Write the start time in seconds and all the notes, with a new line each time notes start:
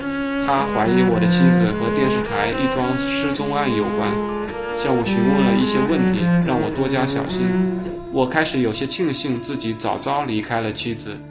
0.00 C#4
0.58 G#3
0.85 F#3
1.11 F3
1.70 G#3
2.25 A#3
2.52 C4
2.80 C#4
3.36 G#3
4.49 A#3
5.05 G3
5.61 G#3
5.90 F#3
6.19 F3
6.45 D#3
6.75 C#3
7.28 F#3